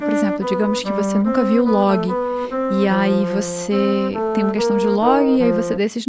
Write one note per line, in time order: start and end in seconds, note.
0.00 0.40 D4
0.40 0.81 B3
0.84 1.24 G3
1.24 1.64 C4
1.64 1.85 B3
1.87 2.07 A3
2.07 2.48 B3
2.50 2.88 C4
2.88 3.70 F3
3.70 4.12 C4
4.13 4.54 A3
4.56 4.97 A#3
5.00 5.38 D#3
5.38 5.78 F3